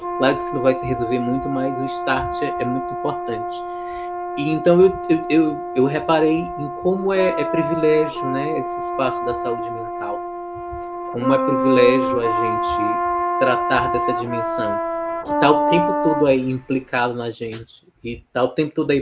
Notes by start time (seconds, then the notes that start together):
0.00 F4
7.15 E4
8.14 F4
11.19 C4
12.21 F4
14.25 E4
15.26 D4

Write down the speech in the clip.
Claro que isso não vai se resolver muito, mas o start é, é muito importante. E então eu, eu, eu, eu reparei em como é, é, privilégio né, esse espaço da saúde mental. Como é privilégio a gente tratar dessa dimensão que está o tempo todo aí implicado na gente e está o tempo todo aí